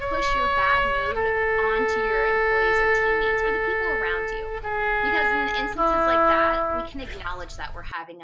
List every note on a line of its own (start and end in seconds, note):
0.00 1.14 C#5
1.14 4.60 A4
4.63 5.76 G#4
5.76 6.91 E4